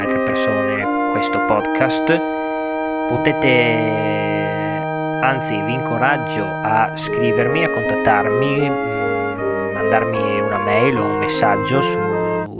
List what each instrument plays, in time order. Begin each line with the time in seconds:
0.00 tuba C4, trombone G4, horn C5, trumpet D#5
0.78 tuba D4, trombone F4, horn A#4, trumpet F5
1.57 tuba D#4, trombone D#4, trumpet G5
3.14 tuba D#3
7.02 tuba G#3, horn G#4, trumpet D#5
7.44 tuba A#3, trombone C#4
7.82 tuba C4, trombone D#4
8.19 tuba G#3, trombone C4
8.57 tuba C#4, trombone C#4, trumpet F5
9.00 tuba A#3
9.37 tuba G3, horn A#4, trumpet D#5
9.72 tuba A3, trombone C4, horn C5
10.13 tuba A#3, trombone C#4, trumpet C#5
10.52 trombone F4, horn A#4
10.92 tuba D#3, trombone F#4, trumpet C5
11.31 trombone C4
11.71 tuba F3, trombone F4, horn A4
12.11 trombone D#4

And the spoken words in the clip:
altre persone questo podcast. Potete, anzi vi incoraggio a scrivermi, a contattarmi, mm, mandarmi una mail o un messaggio su